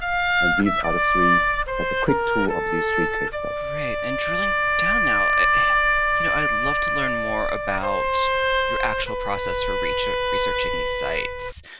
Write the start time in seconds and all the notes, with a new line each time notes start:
0.00 F5
0.65 E5
0.83 D5
1.66 C5
2.07 A#4
2.48 A4
3.32 D5
7.81 C5
9.05 B4